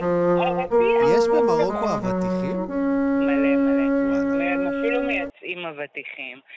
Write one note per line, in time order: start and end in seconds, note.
0.00 0.66 F3
0.70 1.67 A#3
1.67 2.01 G#3
2.02 2.67 F#3
2.67 5.30 C#4